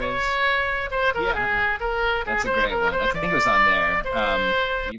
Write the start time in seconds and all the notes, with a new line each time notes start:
0.00 C#5
0.91 C5
1.14 A#4
1.34 G#4
1.80 A#4
2.26 G#4
2.45 C5
2.70 A#4
2.91 C5
3.14 D5
4.04 C5